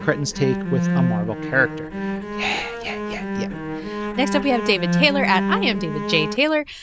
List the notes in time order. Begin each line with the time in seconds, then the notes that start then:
0.00 G#3
0.35 G3
0.64 F3
1.26 D#3
1.91 G3
2.21 G#3
2.59 A#3
2.86 G#3
3.19 G3
3.52 D#3
3.83 G#3
4.15 G3
4.44 G#3
4.75 F3
5.06 G3
5.74 G#3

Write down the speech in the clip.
Cretton's take with a Marvel character. Yeah, yeah, yeah, yeah. Next up, we have David Taylor at I am David J. Taylor,